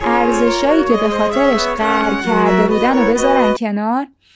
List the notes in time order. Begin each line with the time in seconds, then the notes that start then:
0.00 C#4 F4 G#4 C#5
0.25 C4
0.45 A#3 A#4
0.65 F#4 C#5
0.88 G#3 G#4 D#5
1.10 C5
1.31 C#4 C#5 E5
1.55 B3
1.77 A#3 C#4 F#5
2.01 G#3
2.23 F#3 F#4 A#4
2.45 E5
2.68 B3 B4 D#5
2.89 E4 A#4 C#5
3.13 F#4 B4 D#5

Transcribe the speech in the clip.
ارزشایی که به خاطرش قهر کرده بودن و بذارن کنار